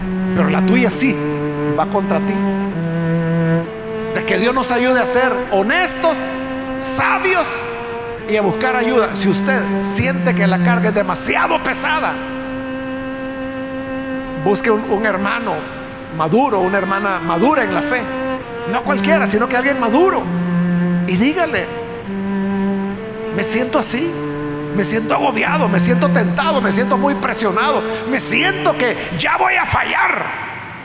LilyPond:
\new Staff \with { instrumentName = "cello" } { \time 4/4 \tempo 4 = 66 fis4 d4 g4 e4 | a4 b4 c'2 | ais4 a4 g4 f4 | c'1~ |
c'2~ c'16 f'8 e'8 d'8 c'16~ | c'16 ais8 g8 c'4 f4 ais8.~ | ais16 g4 a4 d4.~ d16 | f4 g4 a4 d4 | }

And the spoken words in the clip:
Pero la tuya sí, va contra ti. De que Dios nos ayude a ser honestos, sabios y a buscar ayuda. Si usted siente que la carga es demasiado pesada, busque un, hermano maduro, una hermana madura en la fe. No cualquiera, sino que alguien maduro. Y dígale, me siento así, me siento agobiado, me siento tentado, me siento muy presionado, me siento que ya voy a fallar.